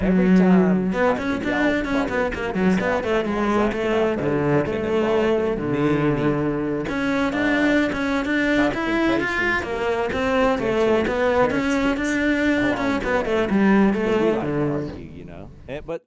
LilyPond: \new Staff \with { instrumentName = "cello" } { \time 4/4 \tempo 4 = 129 fis2 b8 cis'8 d'4 | cis'8 b8 ais8 fis8 b8 a8 gis4 | a4 d4 a2 | d2~ d8. cis'4 d'16~ |
d'4 cis'8. d'4 e'4 f'16~ | f'8. ais4 c'4 a4 b16~ | b8. cis'4 d'4.~ d'16 cis'8 | b8 a8 g4 a4 d4 | }